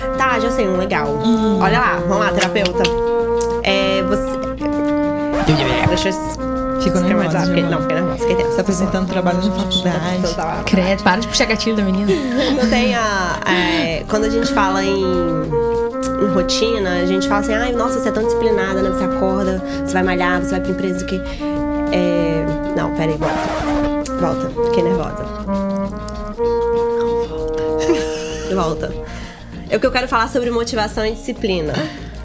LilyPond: \new Staff \with { instrumentName = "bassoon" } { \time 4/4 \tempo 4 = 66 c'4 a4 f4 ais4 | c'4 d'4 dis'4 c'4 | cis'8 c'8 ais8 gis8 fis4 gis4~ | gis2.~ gis8 cis'8~ |
cis'8 c'8 ais8 c'4 cis'4 c'8 | ais8 c'4 cis'2 d'8~ | d'4. dis'8 d'8 c'8 ais8 gis8 | g8 gis8 ais4 dis2 | }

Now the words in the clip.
Tá, já sei, um legal. Olha lá, vamos lá, terapeuta. É, você. Deixa eu. Fico nervosa, mais rápido, fiquei-. Não, fiquei nervosa, fiquei tensa. Você tá apresentando trabalho na faculdade. Credo, para de puxar gatilho da menina. Não tem a. é, quando a gente fala em. Em rotina, a gente fala assim, ai, nossa, você é tão disciplinada, né? Você acorda, você vai malhar, você vai pra empresa do que. É... Não, peraí, volta. Volta, fiquei nervosa. Não, volta. volta. É o que eu quero falar sobre motivação e disciplina.